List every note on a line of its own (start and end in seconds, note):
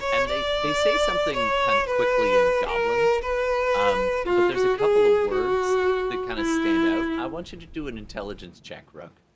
0.00 0.27 C#5
0.27 1.33 D5
1.33 1.86 C#5
1.86 2.66 B4
2.68 3.21 A#4
3.21 4.25 B4
4.25 4.52 F4
4.53 4.78 F#4
4.78 5.31 G#4
5.31 6.35 F#4
6.35 7.41 E4